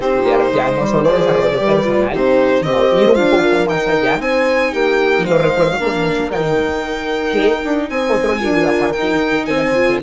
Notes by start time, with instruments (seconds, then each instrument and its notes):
0.00 bassoon C4, viola D#4, horn G4, violin C5
0.24 bassoon A#3
0.52 bassoon G#3, horn C5
0.78 bassoon G3
1.04 bassoon F3, viola G#4, violin D5
1.57 bassoon G3, viola G4, horn B4
1.83 viola F4
2.10 bassoon C3, viola D#4, horn G4, violin C5
2.62 bassoon C4, viola G4, horn C5, violin D#5
3.14 bassoon D4, viola F4, violin F5
3.41 horn A#4
3.68 bassoon D#4, viola D#4, violin G5
4.20 bassoon C4, horn C5, violin G#5
4.72 bassoon A#3, horn G4, violin G5
5.23 bassoon G#3, horn C5, violin F5
5.77 bassoon A#3, viola D4, horn A#4
6.30 bassoon D#3, viola D#4, violin G5
7.36 bassoon D#4
7.64 bassoon D4
7.89 bassoon C4, horn C5, violin G#5
8.39 bassoon D4, viola F4, horn A#4
8.92 viola D#4, bassoon D#4, violin G5
9.45 bassoon C4, horn C5, violin G#5
9.74 viola F4